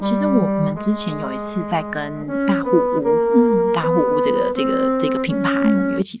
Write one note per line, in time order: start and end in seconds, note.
0.00 0.74 G3
0.74 2.24 G#3
2.27 2.62 C#4
2.62 3.00 B3
3.03 3.78 A#3
3.79 4.54 B3
4.54 5.27 C4
5.27 6.02 C#4